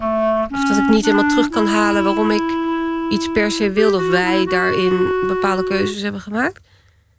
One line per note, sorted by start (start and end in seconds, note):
0.00 0.48 A3
0.50 0.99 C#4
1.00 1.49 D4
1.49 3.73 E4
3.74 3.95 G4
3.95 4.20 F#4
4.22 4.45 E4
4.45 5.93 F#4